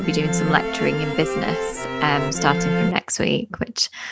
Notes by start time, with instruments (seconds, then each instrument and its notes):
0.00 cello F3, viola C4, violin A4 F5
0.60 cello A3
0.88 cello A#3
1.16 cello C4, violin G4
1.45 violin A4
1.74 cello C3, violin A#4 E5
2.33 cello F3, violin A4 F5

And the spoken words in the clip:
be doing some lecturing in business um, starting from next week, which